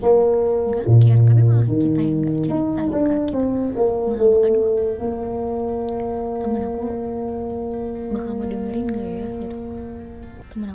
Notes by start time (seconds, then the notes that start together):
0.02 A#3
0.86 A#2
1.67 D#3
2.49 D#4
2.92 D4
3.32 C4
3.75 A#3
4.17 A3
4.98 A#3